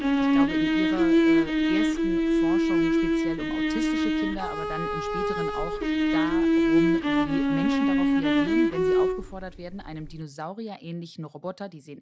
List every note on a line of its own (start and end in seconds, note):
0.00 0.47 C#4
0.47 0.96 D#4
0.97 1.45 E4
1.45 1.94 D#4
1.97 3.38 E4
3.38 4.34 D#4
4.39 5.81 G#4
5.81 6.29 D#4
6.29 7.01 E4
7.03 7.27 D4
7.27 8.22 C#4
8.22 8.46 D4
8.46 8.70 E4
8.73 9.21 F#4